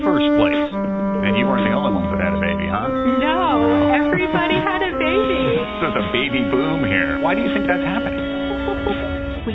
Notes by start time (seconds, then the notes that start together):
0.00 D4
0.70 G3
2.81 C4
3.47 D4
4.18 D#4
4.91 C4
5.55 G#3
6.26 C#4